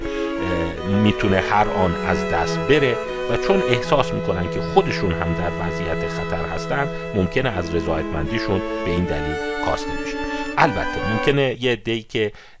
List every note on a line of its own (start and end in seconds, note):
0.00 0.75 C#4
0.00 0.75 E4
0.00 0.35 G#4
0.00 0.76 C#5
0.35 0.74 A#4
0.75 1.13 B3
0.75 1.55 F#4
0.75 8.27 B4
0.75 1.53 D#5
1.15 1.53 A3
1.53 1.91 G#3
1.53 3.05 G#4
1.53 3.06 E5
1.92 2.29 F#3
2.29 2.68 E3
2.69 3.08 A3
3.05 3.82 B3
3.05 3.82 F#4
3.05 3.83 D#5
3.82 7.48 E3
3.82 7.48 G#4
3.82 8.25 E5
7.51 8.28 G#3
7.51 9.02 E4
8.25 9.04 A3
8.25 10.58 A4
8.25 9.02 C#5
9.02 11.33 D4
9.02 9.78 D4
9.02 9.80 F#5
9.78 10.55 C#4
9.78 10.57 A5
10.57 11.33 B3
10.57 10.96 B4
10.57 11.33 G5
10.97 11.33 C#5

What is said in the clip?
می‌تونه هر آن از دست بره و چون احساس می‌کنن که خودشون هم در وضعیت خطر هستن ممکنه از رضایتمندیشون به این دلیل کاسته میشه. البته ممکنه یه دی که